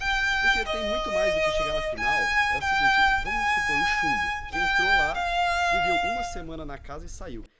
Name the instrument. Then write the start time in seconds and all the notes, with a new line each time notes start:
violin
0.00 G5
0.65 D#5
1.97 G#5
2.60 G5
3.25 G#5
4.51 G5
5.14 F5